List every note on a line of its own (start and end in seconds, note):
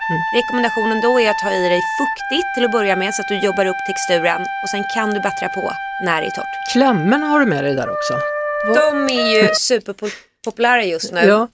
0.00 2.17 A5
2.17 7.83 G5
7.84 9.14 D5
9.15 9.57 D#5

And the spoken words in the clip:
Mm. Rekommendationen då är att ha i dig fuktigt till att börja med så att du jobbar upp texturen och sen kan du bättra på när det är torrt. Klämmorna har du med dig där också? Vad- De är ju superpopulära just nu Ja.